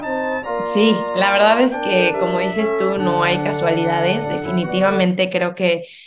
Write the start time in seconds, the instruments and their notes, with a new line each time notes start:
0.00 tuba C4, trombone D#4, horn C5, trumpet A5
0.43 tuba A#3, trombone F4, horn D5, trumpet A#5
1.70 trombone D4, horn A#4, trumpet G5
1.92 tuba A3
2.12 tuba G3, trumpet E5
2.53 tuba A3, trombone C#4, horn A4
2.96 tuba D3, trombone D4, trumpet F#5
4.23 tuba D4
4.43 tuba C#4, trombone E4
4.63 tuba B3, trombone F#4, horn D5
4.84 tuba A3